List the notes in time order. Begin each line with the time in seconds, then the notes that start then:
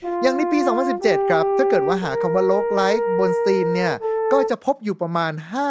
0.02 F4
1.00 G4
2.02 A#4
4.00 A4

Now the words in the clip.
อย่างในปี 2017 ครับ ถ้าเกิดว่าหาคำว่าโลกไลค์บน Steam เนี่ย ก็จะพบอยู่ประมาณ